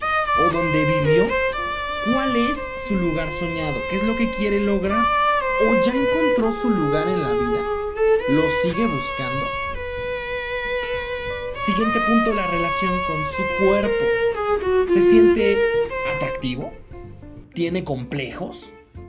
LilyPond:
\new Staff \with { instrumentName = "viola" } { \time 4/4 \tempo 4 = 117 dis''8 d''8 c''4 ais'8 c''8 d''4~ | d''4 c''2.~ | c''4. d''4 c''4 b'8~ | b'8 gis'2. a'8 |
b'4 cis''2 b'4~ | b'2~ b'8 cis''8 dis''4 | cis''2 c''4 ais'4 | gis'8 fis'8 f'4 ais'4 c''4 | }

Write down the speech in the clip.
o donde vivió? ¿Cuál es su lugar soñado? ¿Qué es lo que quiere lograr? ¿O ya encontró su lugar en la vida? ¿Lo sigue buscando? Siguiente punto, la relación con su cuerpo. ¿Se siente atractivo? ¿Tiene complejos?